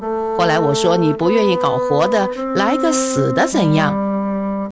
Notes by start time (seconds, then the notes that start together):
0.00 A3
1.19 B3
2.34 C4
3.52 G3